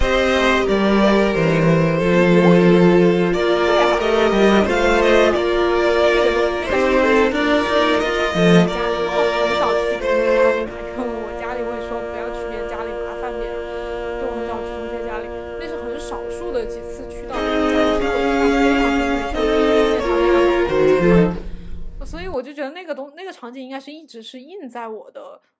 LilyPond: <<
  \new Staff \with { instrumentName = "violin" } { \time 4/4 \tempo 4 = 90 dis''4 d''4 c''2~ | c''4 d''4 dis''4 f''8 dis''8 | d''2 c''4 d''4 | dis''4 d''2 c''4 |
d''1~ | d''1~ | d''2 dis''4 f''4~ | f''4 dis''4 cis''4 c''4 | }
  \new Staff \with { instrumentName = "violin" } { \time 4/4 c''4 ais'2 a'4~ | a'4 ais'2 c''4 | ais'2 g'8 a'8 ais'4~ | ais'8 a'8 ais'2 c''4 |
ais'1~ | ais'1~ | ais'2 gis'2~ | gis'4 a'4 ais'4. a'8 | }
  \new Staff \with { instrumentName = "viola" } { \time 4/4 g'2. f'4~ | f'2 g'4 f'4~ | f'2 dis'4 f'4~ | f'1~ |
f'1~ | f'1~ | f'2 dis'4 cis'4~ | cis'4 dis'4 f'4 fis'8 f'16 dis'16 | }
  \new Staff \with { instrumentName = "cello" } { \time 4/4 c'4 g4 e4 f4~ | f4 ais4 a8 g8 a4 | ais2 c'4 d'8 dis'8 | f'8 f8 ais2 a4 |
ais1~ | ais1~ | ais2 c'4 cis'4~ | cis'4 c'4 ais4 dis8 f8 | }
>>